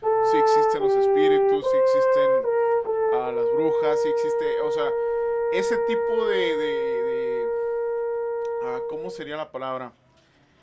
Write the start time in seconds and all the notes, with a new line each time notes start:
0.02 A4
0.79 G4
1.62 C5
2.43 A#4
2.85 A4
3.23 A#4